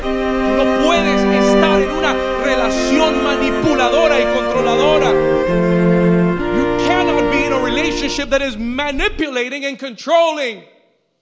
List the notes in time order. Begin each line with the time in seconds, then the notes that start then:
0.00 C4 G4 D#5
0.91 G3 B3 D5
1.82 C4 D#5
2.74 A3 F4
3.65 A#3 D5
4.54 D#3 G4 C5
5.46 F3 A3 F4
6.35 A#2 D4 A#4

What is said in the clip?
Tú no puedes estar en una relación manipuladora y controladora. You cannot be in a relationship that is manipulating and controlling.